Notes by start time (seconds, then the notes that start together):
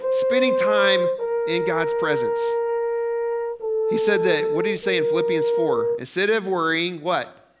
0.00 C5
1.18 A#4
3.59 A4
4.83 A#4